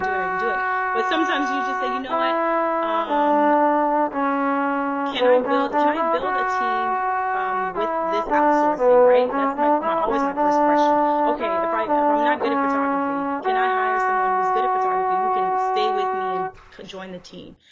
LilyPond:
\new Staff \with { instrumentName = "trombone" } { \time 4/4 \tempo 4 = 116 fis'1 | e'2 d'2 | cis'2 b8 cis'8 d'8 e'8 | fis'2. e'4 |
d'4 b4 cis'8 d'8 e'8 cis'8 | d'2 e'4 d'4 | cis'2 fis'2~ | fis'1 | }